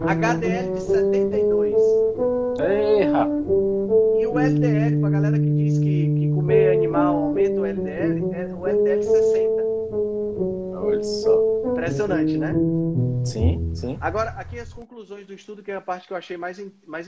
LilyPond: \new Staff \with { instrumentName = "tuba" } { \time 4/4 \tempo 4 = 139 e4 fis4 g4 gis4 | a4 b4 cis'4 d'4 | g4 a4 d2~ | d2. a4 |
d'4 g4 fis8 e8 fis4 | gis4 a2 gis4 | fis4 gis4 a4 b8 cis8 | dis4 e4 b,4 e,4 | }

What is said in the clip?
HDL de 72. Ei, rapaz. E o LDL, para a galera que diz que, que comer animal aumenta o LDL, é o LDL 60. Olha só. Impressionante, né? Sim, sim. Agora, aqui as conclusões do estudo, que é a parte que eu achei mais, mais